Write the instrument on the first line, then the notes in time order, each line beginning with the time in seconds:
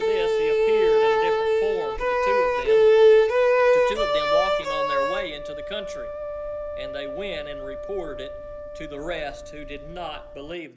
violin
0.00 A4
1.99 B4
2.66 A4
3.29 B4
3.96 D5
4.64 C#5
5.29 D5